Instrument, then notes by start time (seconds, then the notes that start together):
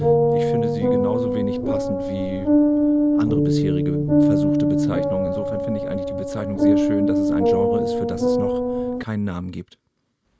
tuba
0.00 A#3
0.81 B3
1.65 C#4
2.44 D4
3.28 D3
4.08 D4
4.92 C#4
6.58 D4
7.39 A#3
8.19 B3